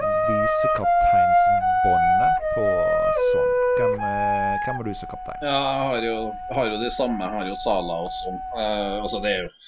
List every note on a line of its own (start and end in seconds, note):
0.00 0.79 D#5
0.81 1.60 F5
1.60 2.39 F#5
2.39 3.17 D#5
3.17 3.95 B4
3.98 4.76 G#5
4.76 9.48 F#5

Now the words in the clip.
visekapteinsbåndet på sånn. Hvem, eh, hvem var du som kaptein? Ja, jeg har jo, har jo det samme. Jeg har jo Sala og sånn. Eh, altså det er jo